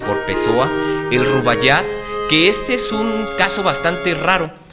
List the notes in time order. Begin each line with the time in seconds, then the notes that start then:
0.00 D#4 G4 A#4
0.30 F4 G#4
0.57 D#3 D#4 G4
1.13 G#3 G#4 C5
1.43 A#4 C#5
1.73 G#4 C5 D#5
2.89 C#4 C#5 F5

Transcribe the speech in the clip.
por Pessoa, el Rubayat, que este es un caso bastante raro,